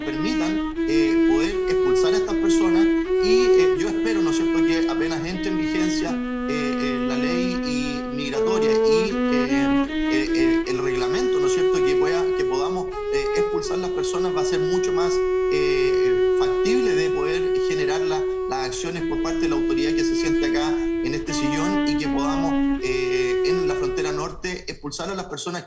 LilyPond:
\new Staff \with { instrumentName = "viola" } { \time 4/4 \tempo 4 = 79 dis'4 e'4 fis'4 e'4 | fis'4 e'2 dis'4 | b2. a4 | b8 cis'8 dis'8 e'8 fis'2~ |
fis'4 gis'4 fis'2~ | fis'1~ | fis'4 e'2. | d'4 cis'4 fis'2 | }